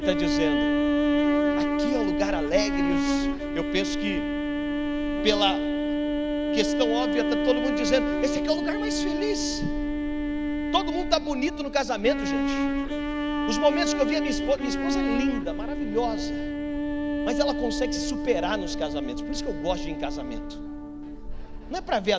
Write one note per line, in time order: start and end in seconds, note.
0.00 2.52 D4
2.52 3.37 C#4
3.37 12.02 D4
12.02 12.87 C#4
12.88 14.57 D4
14.59 15.43 C#4
15.43 21.14 D4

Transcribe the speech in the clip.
está dizendo: aqui é o lugar alegre. Eu penso que, pela questão óbvia, está todo mundo dizendo: esse aqui é o lugar mais feliz. Todo mundo está bonito no casamento, gente. Os momentos que eu vi a minha esposa, minha esposa é linda, maravilhosa, mas ela consegue se superar nos casamentos. Por isso que eu gosto de ir em casamento. Não é para ver a